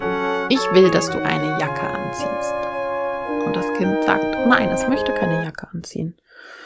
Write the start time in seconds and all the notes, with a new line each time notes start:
0.00 F#3 C#4 A4 F#5
0.54 A4 C#5
0.81 E3 G#4
1.06 D#3 F#4 F#5
1.62 C#3 F4 G#5
2.18 C#4 D5
2.72 C#5
3.25 D4 A#4
3.81 D#4 G5
4.34 C4 C5
4.92 G#3 G#5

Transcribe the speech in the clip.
Ich will, dass du eine Jacke anziehst. Und das Kind sagt, nein, es möchte keine Jacke anziehen.